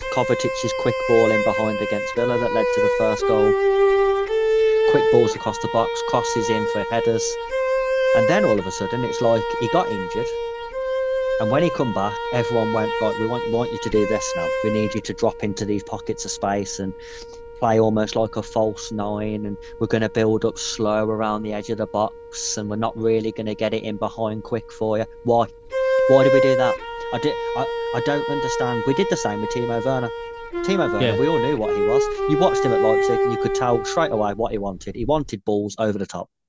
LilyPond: \new Staff \with { instrumentName = "violin" } { \time 4/4 \tempo 4 = 56 c''2 b'4 g'4 | a'4 ais'2 c''4 | ais'2 c''4 ais'4~ | ais'4 c''4 ais'2~ |
ais'1~ | ais'1 | c''4 ais'2.~ | ais'8 f'8 ais'8 gis'8 g'2 | }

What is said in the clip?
Kovacic quick ball in behind against Villa that led to the first goal. Quick balls across the box, crosses in for headers, and then all of a sudden it's like he got injured. And when he come back, everyone went right. We want we want you to do this now. We need you to drop into these pockets of space and play almost like a false nine. And we're going to build up slow around the edge of the box, and we're not really going to get it in behind quick for you. Why? Why did we do that? I did. I, I don't understand. We did the same with Timo Werner. Timo Werner, Yeah. we all knew what he was. You watched him at Leipzig, you could tell straight away what he wanted. He wanted balls over the top.